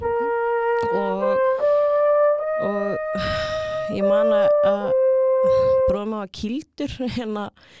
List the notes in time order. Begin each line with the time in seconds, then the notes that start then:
0.01 A#4
1.19 C5
1.59 D5
2.39 D#5
3.99 D5
4.80 C5